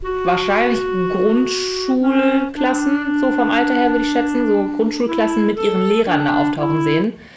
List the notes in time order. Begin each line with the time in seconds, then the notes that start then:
0.02 F#4
2.00 C#4
2.54 D4
5.05 E4
5.54 A4
6.06 D4
6.56 E4